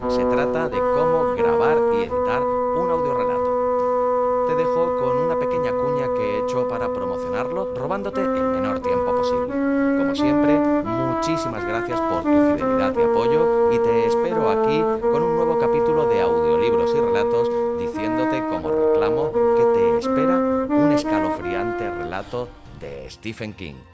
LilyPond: \new Staff \with { instrumentName = "bassoon" } { \time 4/4 \tempo 4 = 87 b,4 b4 ais4 b4~ | b1~ | b2.~ b8. c'16~ | c'8. b4 cis'4 d'4 e'16~ |
e'8. f'8 e'8 d'8 c'8 ais4~ ais16~ | ais8. a4 ais2~ ais16~ | ais2 dis'4 dis4 | ais4 c'4 d'8 dis'8 f'4 | }